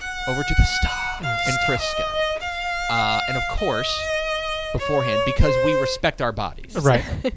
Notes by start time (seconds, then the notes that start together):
0.00 F#5
1.23 F5
1.79 D#5
2.40 F5
3.57 D#5
4.79 C#5
5.39 C5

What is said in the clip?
over to the Star Mm, the in Star. Frisco. Uh, and of course, beforehand, because we respect our bodies, Right.